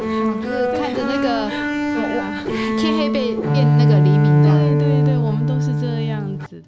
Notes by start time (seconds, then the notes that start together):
0.00 A3
0.45 B3
0.98 C#4
1.46 D4
2.49 A3
3.44 D3